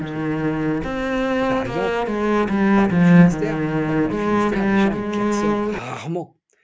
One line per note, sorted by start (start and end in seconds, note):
0.00 0.82 D#3
0.83 1.66 C4
1.66 2.06 A#3
2.06 2.47 G#3
2.49 2.90 G3
2.90 3.31 F3
3.31 4.10 D#3
4.10 4.51 G#3
4.55 4.91 G3
4.91 5.73 G#3